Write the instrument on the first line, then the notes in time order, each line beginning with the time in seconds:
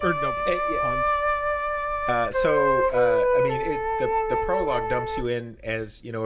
flute
0.00 D5
2.33 C5
2.92 B4
3.48 A4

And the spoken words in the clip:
Or no, Eh, yeah. Hans. Uh, so uh, I mean, it, the the prologue dumps you in as you know,